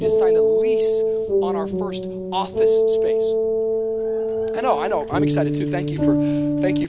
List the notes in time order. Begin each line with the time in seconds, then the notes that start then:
0.00 A3
1.28 G3
1.70 F#3
2.54 A3
5.12 D3
5.98 D4